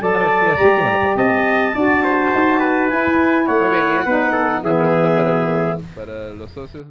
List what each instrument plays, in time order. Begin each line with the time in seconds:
0.00 tuba F#3, saxophone A4, trumpet D5, clarinet A5
0.56 tuba G3, saxophone G4, clarinet A#5
1.15 tuba C4, trumpet D#5, clarinet A5
1.74 tuba D4, saxophone F#4, trumpet D5
2.03 trumpet C5
2.34 tuba D#4
2.59 trumpet B4
2.89 saxophone E4, tuba E4, clarinet G#5
3.46 tuba A3, trumpet C#5, clarinet F#5
4.05 tuba B3, saxophone D#4, trumpet B4
4.31 trumpet A4
4.62 tuba E3, saxophone B3, trumpet G#4, clarinet E5